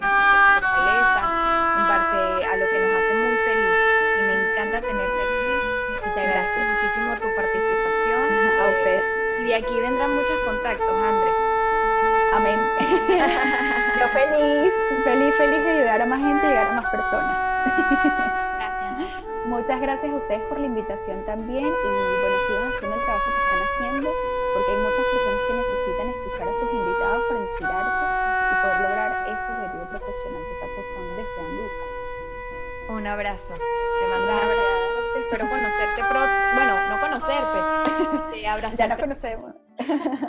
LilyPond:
\new Staff \with { instrumentName = "oboe" } { \time 4/4 \tempo 4 = 50 g'8 fis'8 e'4 a'2 | b'4 gis'4 a'2 | b'4 a'2 gis'4 | a'4. g'8 fis'2 |
a'2 b'4 cis''4 | b'2 ais'4 fis'4~ | fis'4 b'2. | ais'4. gis'8 g'4 dis'4 | }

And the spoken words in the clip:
nuestras fortalezas, en base a lo que nos hace muy feliz. Y me encanta tenerte aquí y te agradezco muchísimo tu participación. A eh, usted. Y de aquí vendrán muchos contactos, André. Amén. Yo feliz, feliz, feliz de ayudar a más gente y llegar a más personas. Gracias. Muchas gracias a ustedes por la invitación también y bueno, sigan haciendo el trabajo que están haciendo porque hay muchas personas que necesitan escuchar a sus invitados para inspirarse y poder lograr ese objetivo profesional que tanto están deseando y buscando. Un abrazo. Te mando un abrazo fuerte. Espero conocerte pronto. Bueno, no conocerte. Este, ya nos conocemos.